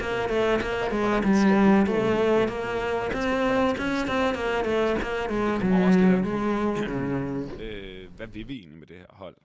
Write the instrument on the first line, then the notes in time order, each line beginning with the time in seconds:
cello
0.00 A#3
0.29 A3
0.61 A#3
0.91 G#3
1.24 G3
1.86 A3
2.48 A#3
3.13 C4
3.78 C#4
4.07 C4
4.34 A#3
4.64 A3
5.02 A#3
5.29 G#3
5.62 F#3
6.23 G#3
6.85 C#3